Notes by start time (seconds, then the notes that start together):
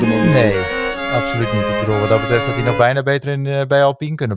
0.00 G#3 D#4 C5 G#5
0.48 A#3 A#4 C#5 F#5
0.70 C4
0.93 C#4 G#4 F5
1.41 G#3 C5 D#5
1.89 C#4 C#5 F5
2.35 C#3
2.63 B4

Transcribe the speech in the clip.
hem ook niet Nee, goed. Absoluut niet. Ik bedoel, wat dat betreft had hij nog bijna beter in, uh, bij Alpine kunnen